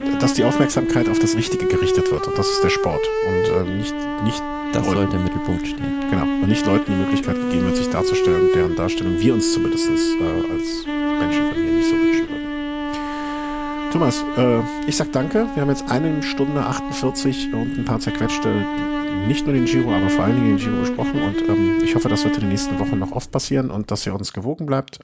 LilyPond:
\new Staff \with { instrumentName = "viola" } { \time 4/4 \tempo 4 = 83 cis'8 d'8 e'4 fis'4 g'4 | a'4 d'2. | cis'4 d'8 cis'8 b4 fis'4 | e'2. d'4 |
e'4 d'2.~ | d'4 cis'2.~ | cis'4 d'2 e'8 d'8 | cis'8 b8 cis'16 d'16 e'4 d'8 cis'4 | }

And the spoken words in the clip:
dass die Aufmerksamkeit auf das Richtige gerichtet wird und das ist der Sport und äh, nicht, nicht das Leuten. sollte im Mittelpunkt stehen. Genau. Und nicht Leuten die Möglichkeit gegeben wird, sich darzustellen, deren Darstellung wir uns zumindestens äh, als Menschen von hier nicht so wünschen würden. Thomas, äh, ich sag danke. Wir haben jetzt eine Stunde 48 und ein paar zerquetschte, nicht nur den Giro, aber vor allen Dingen den Giro besprochen. Und ähm, ich hoffe, das wird in den nächsten Wochen noch oft passieren und dass ihr uns gewogen bleibt.